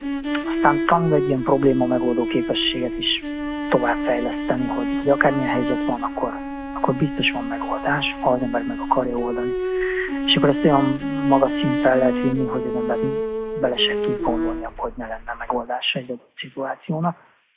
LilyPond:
\new Staff \with { instrumentName = "viola" } { \time 4/4 \tempo 4 = 131 cis'8 d'8 e'4 fis'4 e'4~ | e'2. d'4~ | d'2 cis'4 d'4~ | d'4 cis'2.~ |
cis'1 | fis'2 cis'4 d'4 | cis'4 d'4 b4 a4~ | a2 gis4 e4 | }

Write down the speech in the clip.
aztán tanul egy ilyen probléma megoldó képességet is továbbfejleszteni, hogy, hogy akármilyen helyzet van, akkor, akkor biztos van megoldás, ha az ember meg akarja oldani. És akkor ezt olyan magas szintre el lehet vinni, hogy az ember bele se tud gondolni abba, hogy ne lenne megoldása egy adott szituációnak.